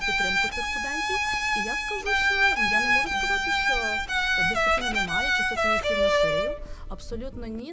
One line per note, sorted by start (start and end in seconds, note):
0.00 0.50 G5
0.51 2.03 G#5
2.05 2.56 G5
2.56 3.05 G#5
3.05 4.06 G5
4.08 4.54 F#5
4.54 4.79 E5
4.80 4.93 F#5
4.94 5.07 G5
5.07 5.56 F#5
5.56 5.81 E5
5.83 6.58 D5